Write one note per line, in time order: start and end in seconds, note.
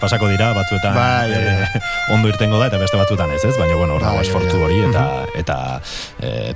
0.00 0.91 F5
0.91 1.80 G5
1.80 2.25 F5
2.26 2.72 D#5
2.73 3.15 D5
3.15 4.06 C5
4.08 5.44 A#4